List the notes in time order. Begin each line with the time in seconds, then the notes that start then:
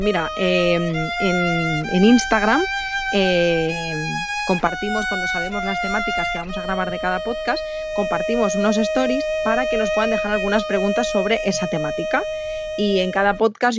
0.01 D#5
0.93 F5
1.83 G5
3.68 G#5
4.64 F#5
5.51 F5
6.48 D#5